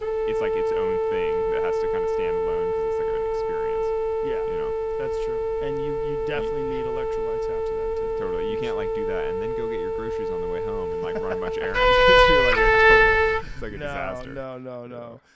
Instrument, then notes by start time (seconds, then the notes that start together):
oboe
0.01 A4
11.74 B4
12.55 A4